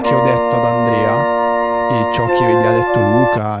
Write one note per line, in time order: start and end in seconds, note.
0.00 2.26 A#3
0.00 3.38 F4
0.00 2.27 D5
0.00 2.28 A#5
2.26 3.38 F4
2.26 2.83 C5
2.26 3.38 A5
2.86 3.38 D5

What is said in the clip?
che ho detto ad Andrea e ciò che gli ha detto Luca